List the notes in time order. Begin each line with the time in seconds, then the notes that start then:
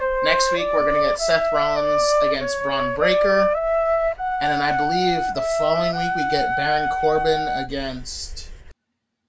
0.00 C5
0.57 D5
1.18 E5
1.76 D5
2.38 C#5
2.98 D5
3.54 E5
4.16 F#5
5.34 E5
5.92 F#5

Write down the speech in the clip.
next week we're going to get Seth Rollins against Bron Breakker. And then I believe the following week we get Baron Corbin against